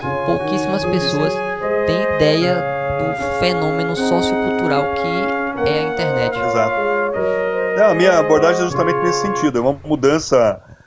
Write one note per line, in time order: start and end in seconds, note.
0.00 0.40 C#3
0.00 0.39 F4
0.00 1.59 C#5
0.00 1.58 G#5
0.39 0.80 D#3
0.39 0.78 F#4
0.82 1.21 F3
0.82 3.17 G#4
1.21 1.60 F#3
1.59 2.40 G#3
1.59 2.38 C5
1.59 2.40 D#5
2.38 3.19 C#3
2.38 3.17 C#5
2.38 3.96 F5
3.17 3.96 C#4
3.17 5.53 G#4
3.96 4.74 C4
3.96 4.76 D#4
3.96 4.74 F#5
4.74 5.53 C#4
4.74 5.96 C#4
4.74 5.53 F5
5.53 6.75 A#3
5.53 5.93 A#4
5.53 6.32 F#5
5.95 6.34 D#4
5.95 6.34 C5
6.32 7.13 F4
6.32 7.52 C#5
6.32 7.11 F5
6.75 7.14 G#3
7.13 7.89 F#3
7.13 7.91 A#4
7.13 8.69 D#5
7.52 7.70 C5
7.70 7.90 A#4
7.89 8.68 G#3
7.89 8.31 G#4
7.89 8.69 C5
8.32 8.72 F#4
8.69 9.48 C#3
8.69 9.52 F4
8.69 9.48 G#4
8.69 9.48 C#5